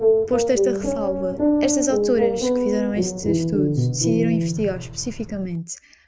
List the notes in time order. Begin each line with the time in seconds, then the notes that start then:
0.00 A3
0.32 A#3
0.55 G3
0.83 C#4
1.39 D4
1.89 G#3
2.18 A#3
2.40 B3
2.96 F#3
3.24 E3
3.51 D3
3.75 B2
4.00 E3